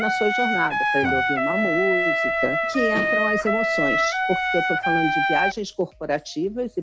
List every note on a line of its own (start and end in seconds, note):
0.00 0.69 F#5
0.70 1.04 G#5
1.05 1.36 F#5
1.36 2.73 E5
2.73 3.42 D#5
3.45 4.12 E5
4.12 4.81 F#5
4.82 5.51 G5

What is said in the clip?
na sua jornada, para ele Claro. ouvir uma música, que entram as emoções, porque eu estou falando de viagens corporativas e